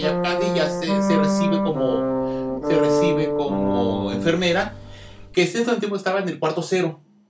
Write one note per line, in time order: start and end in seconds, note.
0.00 0.86 F3
0.86 1.72 G3
1.72 2.59 C3
2.60 3.46 D3
3.46 4.33 G2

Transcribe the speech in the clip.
ya Candy ya se, se recibe como se recibe como enfermera, que ese tiempo estaba en el cuarto cero